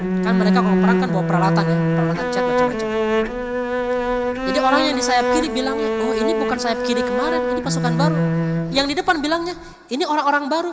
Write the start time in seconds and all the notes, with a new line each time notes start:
0.00 F#3
1.06 E3
2.18 B3
2.71 A3
3.26 B3
4.35 C4
4.89 B3
5.44 A3
6.55 B3
7.64 E3